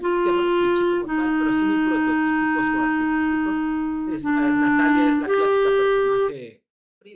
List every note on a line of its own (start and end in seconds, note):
0.00 1.04 F4
1.04 4.20 D#4
4.21 5.25 D4
5.25 6.31 G4